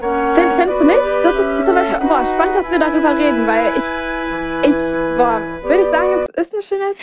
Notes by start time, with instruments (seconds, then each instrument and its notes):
0.00 bassoon A#3, clarinet C#4, oboe C#5, flute F#5
0.66 bassoon B3, clarinet F#4, oboe B4, flute D5
1.00 clarinet G4
1.33 bassoon C#4, flute E5
1.64 oboe A4, clarinet A4
1.95 bassoon D#4, oboe B4, flute F#5
2.01 clarinet F#4
2.62 bassoon E4, clarinet E4, flute G#5
4.30 bassoon E3
5.61 bassoon B3, clarinet G4, flute D5
5.93 clarinet F#4